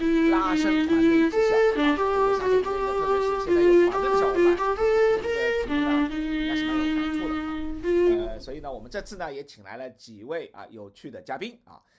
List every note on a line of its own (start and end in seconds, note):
0.00 0.43 E4
0.44 0.87 D#4
0.88 1.31 E4
1.32 1.75 A4
1.75 1.97 D4
1.97 2.40 G4
2.40 2.62 F#4
2.64 3.47 G4
3.47 3.91 F4
3.92 4.34 G4
4.34 4.56 F4
4.58 4.77 G4
4.77 5.21 A4
5.23 5.67 A#4
5.67 6.09 D4
6.09 7.83 D#4
7.83 8.26 F4